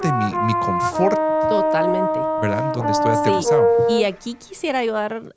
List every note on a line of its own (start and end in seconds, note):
0.00 0.31 F#4
0.31 0.92 F4
0.92 2.78 D#4
2.82 3.43 D4
3.43 4.05 A#3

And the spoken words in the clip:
de mi, mi confort. Totalmente. ¿Verdad? Donde estoy aterrizado. Y aquí quisiera yo dar,